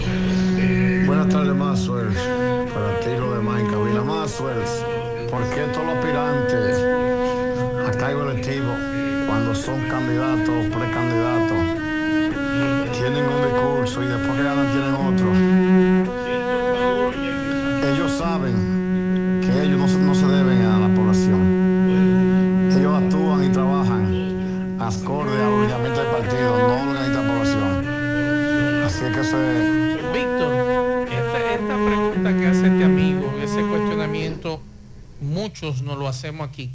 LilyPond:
\new Staff \with { instrumentName = "cello" } { \time 4/4 \tempo 4 = 56 fis2 b8 ais8 gis4 | ais4 b2. | cis'4 dis'4 e'4 dis'8 cis'8 | b4 cis'4 fis4 b4 |
cis'4 fis2.~ | fis2.~ fis8 gis8 | ais8 b8 cis'4 d'4 dis'4 | b4 ais8 gis8 fis4 gis4 | }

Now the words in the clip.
Buenas tardes, más para ti lo demás en cabina. ¿Por qué todos los aspirantes a cargo electivo, cuando son candidatos o precandidatos, tienen un discurso y después que ganan tienen otro? Ellos saben que ellos no, se deben a la población. Ellos actúan y trabajan acorde al lineamiento del partido, no lo que necesita la población. Así es que eso es... Víctor, esta, pregunta que hace este amigo, ese cuestionamiento, muchos no lo hacemos aquí.